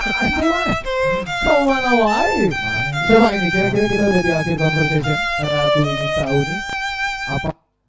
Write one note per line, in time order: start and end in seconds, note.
0.00 0.41 G5
0.41 0.83 E5
0.84 1.25 C5
1.25 1.67 F5
1.68 2.06 G5
2.06 2.48 A5
2.50 2.92 G5
2.92 3.32 F5
3.32 3.73 G5
3.75 4.57 G#5
4.57 4.99 G5
5.03 5.43 F5
5.43 5.84 D5
5.84 6.25 D#5
6.26 7.48 G5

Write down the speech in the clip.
Ente mana? Kau mana wae? Coba ini kira-kira kita udah di akhir conversation karena aku ingin tahu nih apa